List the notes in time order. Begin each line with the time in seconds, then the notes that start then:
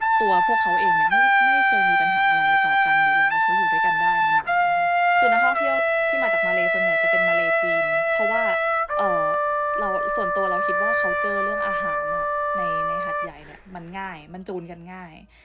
0.00 A5
1.10 G5
3.30 A5
4.46 F5
5.55 E5
8.88 D5